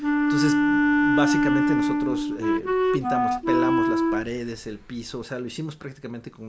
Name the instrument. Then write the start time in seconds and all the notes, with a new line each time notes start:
clarinet
0.00 D4
2.38 E4
2.63 F#4
2.98 B3
3.42 E4